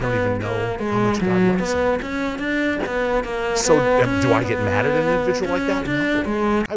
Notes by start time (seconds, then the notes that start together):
0.00 B3
0.41 A#3
0.79 G#3
1.21 F#3
1.59 B3
2.02 C#4
2.38 D4
2.86 B3
3.24 A#3
3.64 B3
4.04 C#4
4.42 B3
5.45 C#4
5.86 D4
6.25 G#3